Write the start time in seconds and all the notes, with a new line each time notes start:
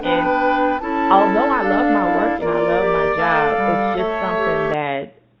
0.00 B3 D4 B4 G5
0.79 C#4 E4 A4 A5
1.60 D4 F5
2.01 E4
2.39 A#3 F4 D5
2.78 G4
3.16 A3 A4 F5
3.57 G3
3.97 A3 C#5 E5
4.37 G4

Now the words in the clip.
And although I love my work and I love my job, it's just something that,